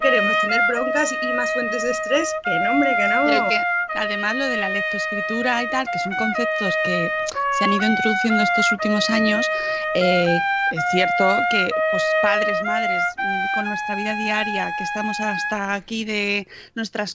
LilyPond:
\new Staff \with { instrumentName = "trumpet" } { \time 4/4 \tempo 4 = 123 dis''4 f''8 dis''2~ dis''8~ | dis''4 f''2. | dis''1 | f''8 fis''8 dis''2 cis''4 |
fis''4 f''4 dis''2~ | dis''8 f''8 g''4 f''2 | dis''2 f''4 g''4 | gis''1 | }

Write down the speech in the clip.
queremos? ¿Tener broncas y más fuentes de estrés? Que no, hombre, que no. Que además lo de la lectoescritura y tal, que son conceptos que se han ido introduciendo estos últimos años, eh, es cierto que pues padres, madres, mm, con nuestra vida diaria, que estamos hasta aquí de nuestras